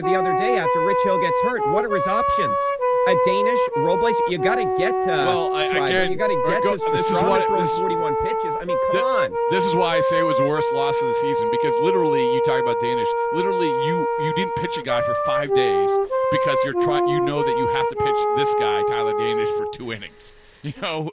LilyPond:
\new Staff \with { instrumentName = "saxophone" } { \time 4/4 \tempo 4 = 97 fis'4 b'4. gis'8 cis''4~ | cis''8 b'4. ais'4 fis'4~ | fis'2 b'4 a'4~ | a'2 c''4 ais'4 |
c''4 ais'2.~ | ais'1 | d''4 g'4 c''4 f'4 | ais'4 gis'2. | }